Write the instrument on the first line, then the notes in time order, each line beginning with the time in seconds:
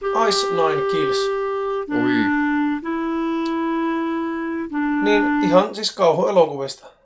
clarinet
0.01 G4
1.87 D4
2.82 E4
4.70 D4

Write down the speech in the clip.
Ice Nine Kills. Oi. Niin ihan siis kauhuelokuvista